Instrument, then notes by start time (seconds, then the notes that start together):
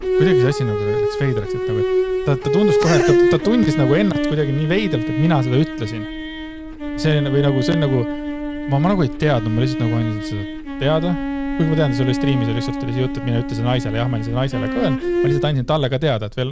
viola
0.02 F#4
0.50 G#4
1.44 F#4
2.41 G#4
2.90 F4
3.40 D#4
4.11 D4
4.35 D#4
6.77 D4
9.19 D#4
10.64 C#4
14.50 C4
15.00 F4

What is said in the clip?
kuidagi see asi nagu läks veidraks, et nagu, et ta, ta tundus kohe, et ta, ta tundis nagu ennast kuidagi nii veidralt, et mina seda ütlesin. see või nagu, see on nagu, ma, ma nagu ei teadnud, ma lihtsalt nagu andsin seda teada, kuigi ma tean, et sul oli striimis oli lihtsalt oli see jutt, et mina ütlesin naisele, jah, ma seda naisele ka öelnud, ma lihtsalt andsin talle ka teada, et veel